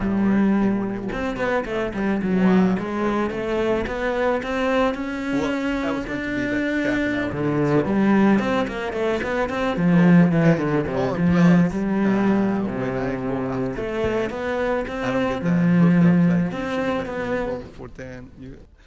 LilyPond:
\new Staff \with { instrumentName = "cello" } { \time 4/4 \tempo 4 = 109 g2 c'8 b8 a8 g8 | fis4 gis4 a4 b4 | c'4 cis'2 d'4~ | d'4~ d'16 d4 g4 c'8 ais16~ |
ais16 a8 b8 c'8 f4 e8 d8 c16~ | c16 f4 g4.~ g16 c4~ | c4 a4 b4 c'4 | f2 c'4 b4 | }